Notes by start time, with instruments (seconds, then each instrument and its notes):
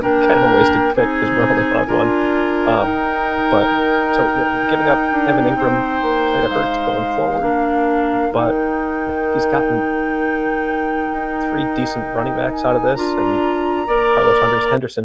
0.00 bassoon A#3, clarinet D4, oboe A#4, flute G5
0.94 bassoon C4, clarinet D#4, oboe G#4, flute G#5
1.87 bassoon D4, clarinet F4, oboe A#4
2.78 clarinet D#4, bassoon D#4, flute G5
3.71 bassoon D#3
4.65 bassoon D#4
5.11 bassoon D4
5.55 bassoon C4, oboe C5
6.02 bassoon A#3
6.49 bassoon G#3, flute F5
7.40 bassoon A#3, clarinet D4, oboe A#4
8.30 bassoon D#3, clarinet D#4, flute G5
11.12 bassoon D#4
12.50 flute G#5
12.94 bassoon D4, clarinet F4, flute A#5
13.86 bassoon A#3, clarinet A#4, oboe D5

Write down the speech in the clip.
of kind of a wasted pick because we're only allowed one. Um, but so you know, giving up Evan Engram kind of hurts going forward, but he's gotten three decent running backs out of this, and Carlos Henderson,